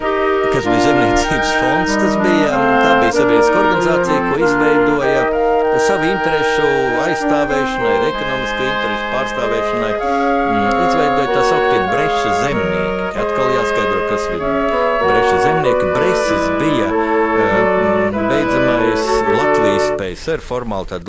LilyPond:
<<
  \new Staff \with { instrumentName = "flute" } { \time 4/4 \tempo 4 = 96 dis''4 f''4 g''4 dis''4 | f''4 d''4 c''4 ais'4 | dis''8 f''8 g''2.~ | g''4 gis''2 dis''4 |
f''2 fis''4 f''4 | dis''2. e''4 | fis''4 d''2 cis''4 | d''4 e''8 d''8 cis''4 d''4 | }
  \new Staff \with { instrumentName = "oboe" } { \time 4/4 ais'1 | c''4 ais'4. a'8 f'4 | g'8 ais'2.~ ais'8 | c''1 |
cis''1~ | cis''4 c''2 cis''4~ | cis''4 b'2 a'4~ | a'4 b'4. a'4. | }
  \new Staff \with { instrumentName = "clarinet" } { \time 4/4 g'4 f'4 dis'4. d'8 | c'4 d'8 dis'8 f'8 c'8 d'4 | dis'1~ | dis'2. gis'4~ |
gis'2 fis'4 gis'4 | ais'4 gis'2. | fis'2 e'2 | fis'4 e'4. fis'16 g'16 fis'4 | }
  \new Staff \with { instrumentName = "bassoon" } { \time 4/4 dis'4 d'4 dis'4 g4 | a4 ais4 f4 ais4 | dis2. dis'8 d'8 | c'8 ais8 gis2. |
cis'4 c'4 ais4 gis4 | fis4 gis2 cis'8 b8 | ais4 b8 a8 gis4 a4 | fis4 gis4 a4 d4 | }
>>